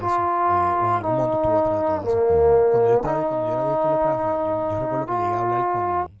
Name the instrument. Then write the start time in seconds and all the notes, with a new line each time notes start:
trombone
0.00 F4
1.01 D#4
2.02 A#3
3.05 D#4
5.07 F4